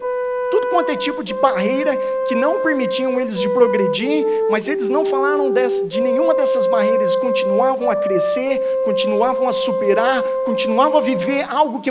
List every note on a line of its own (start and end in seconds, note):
0.00 1.26 B4
1.27 3.34 C5
3.34 3.98 B4
3.99 4.62 A4
4.64 5.91 G4
5.91 7.80 C5
7.80 8.44 D5
8.45 11.48 C5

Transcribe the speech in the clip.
tudo quanto é tipo de barreira que não permitiam eles de progredir, mas eles não falaram de nenhuma dessas barreiras, continuavam a crescer, continuavam a superar, continuavam a viver algo que